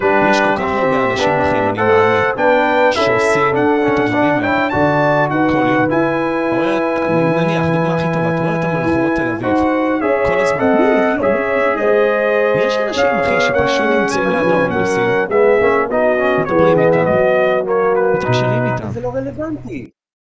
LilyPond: <<
  \new Staff \with { instrumentName = "trumpet" } { \time 4/4 \tempo 4 = 102 b'4 e''2 fis''4 | g''4 e''4 fis''4. g''8 | a''4 fis''4 gis''2~ | gis''1 |
fis''4 e''4 fis''4 e''4 | dis''2 f''4 fis''4 | gis''4 fis''4 e''4 dis''4 | cis''8 dis''16 e''16 dis''4 cis''8 b'4. | }
  \new Staff \with { instrumentName = "horn" } { \time 4/4 g'2. c''4 | b'4 a'2 d''8 cis''8 | d''4 b'2.~ | b'1 |
c''4 cis''4 dis''4 cis''4 | c''2 cis''2 | b'4 ais'4 gis'4 fis'4 | gis'4 fis'2. | }
  \new Staff \with { instrumentName = "trombone" } { \time 4/4 d'4 c'4 d'4 a'4 | d'4 e'4 d'8 cis'8 d'8 e'8 | fis'2 e'2~ | e'1 |
fis'4 gis'4 a'4 gis'4~ | gis'2. cis'4~ | cis'2 b8 cis'8 dis'8 cis'8 | b2 ais4 dis'4 | }
  \new Staff \with { instrumentName = "tuba" } { \time 4/4 g4 c'4 b4 a4 | b4 cis'4 d'2 | d4 dis'4 e'2 | e2. e'4 |
dis'4 cis'4 c'4 cis'4 | gis2 cis'8 b8 ais8 gis8 | fis8 f8 fis4 gis8 ais8 b4 | e4 fis2 b,4 | }
>>